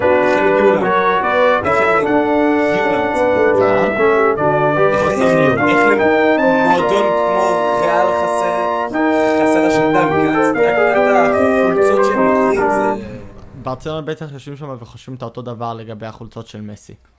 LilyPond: <<
  \new Staff \with { instrumentName = "trumpet" } { \time 4/4 \tempo 4 = 148 b'2 cis''4 d''4 | e''4 fis''2.~ | fis''8. e''2 d''4~ d''16~ | d''8. dis''4 f''4 g''4 a''16~ |
a''8. ais''2.~ ais''16~ | ais''2 g''2~ | g''2 f''4 g''8 f''8 | dis''4 d''8 c''4. ais'4 | }
  \new Staff \with { instrumentName = "horn" } { \time 4/4 fis'4 b'4 ais'4 b'4 | a'2.~ a'8. b'16~ | b'4.~ b'16 a'8 g'8 fis'4 b'16~ | b'8. c''4 ais'2 c''16~ |
c''8. d''2.~ d''16~ | d''2 ais'2~ | ais'4. c''8 d''2~ | d''8 c''8 b'4 g'2 | }
  \new Staff \with { instrumentName = "trombone" } { \time 4/4 d'2 fis'2 | e'4 d'2.~ | d'4.~ d'16 cis'4 d'4 g'16~ | g'4.~ g'16 f'4 dis'4~ dis'16~ |
dis'8. f'2.~ f'16~ | f'2 dis'2~ | dis'8 f'8 g'8 a'8 ais'8 gis'8 g'4~ | g'2 dis'4 d'4 | }
  \new Staff \with { instrumentName = "tuba" } { \time 4/4 b4 g4 fis4 b4 | cis'4 d'2 cis'8. b16~ | b16 a8 g4 a4 d4 g16~ | g8. c'4 d'4 dis'4 c'16~ |
c'8. ais2.~ ais16~ | ais2 dis'2 | dis4 dis'4 ais4 b4 | c'4 g4 c'4 g4 | }
>>